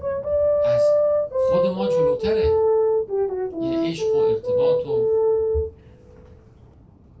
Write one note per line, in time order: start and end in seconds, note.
0.00 0.22 C#5
0.23 1.31 D5
1.31 1.75 C5
1.76 2.19 B4
2.19 3.07 A4
3.08 3.28 G4
3.28 3.51 F#4
3.52 3.96 E4
3.97 4.42 A4
4.43 4.86 B4
4.86 5.74 A4